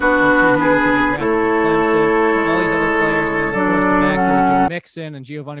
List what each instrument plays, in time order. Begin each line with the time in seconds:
0.00 bassoon B3, clarinet D4, oboe F#4, flute B4
0.60 oboe G#4
1.17 bassoon A3, clarinet E4, oboe A4, flute C#5
2.35 bassoon G#3
3.53 bassoon F#3, clarinet D4, flute D5
4.13 clarinet C#4, flute F#5